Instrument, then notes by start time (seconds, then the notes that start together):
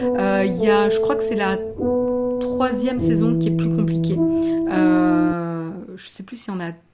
tuba
0.00 B3
0.58 A3
1.80 B3
2.98 E3
4.16 E4
4.72 D#4